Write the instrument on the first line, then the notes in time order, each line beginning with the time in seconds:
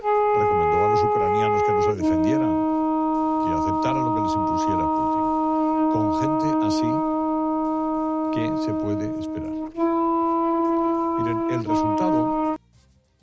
saxophone
0.00 G#4
1.94 D#4
9.71 E4
11.63 D#4